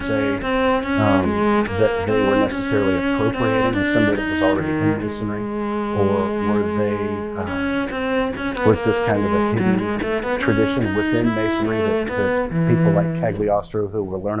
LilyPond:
\new Staff \with { instrumentName = "cello" } { \time 4/4 \tempo 4 = 144 cis'4 c'4 cis'4 gis4 | ais4 c'4 cis'2 | c'4 d'4 dis'4 dis4 | gis1~ |
gis2 cis'4 c'4 | cis'8 b8 ais4 gis4 fis8 gis8 | a8 b8 cis'4 dis'4 e'4 | a4 b4 e2 | }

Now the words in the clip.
say um, that they were necessarily appropriating a symbol that was already in Masonry, or were they. Uh, was this kind of a hidden tradition within Masonry that that people like Cagliostro, who we'll learn